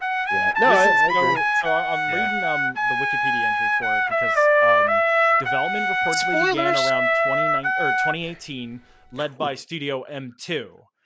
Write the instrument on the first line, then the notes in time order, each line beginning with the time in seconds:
trumpet
0.00 F#5
0.26 G#5
0.55 A5
1.09 B5
1.36 G#5
1.64 F#5
2.75 G#5
3.82 F#5
4.10 E5
4.35 D5
4.87 E5
5.45 F#5
6.56 E5
7.63 F#5